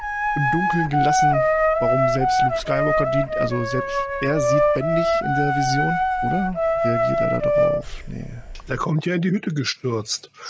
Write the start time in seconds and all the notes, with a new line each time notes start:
0.00 G#5
0.90 F#5
1.32 D#5
1.74 E5
2.18 F#5
2.49 E5
2.65 D#5
3.04 E5
3.27 D#5
3.49 C#5
4.34 D5
4.79 E5
5.21 F#5
6.54 E5
7.40 D5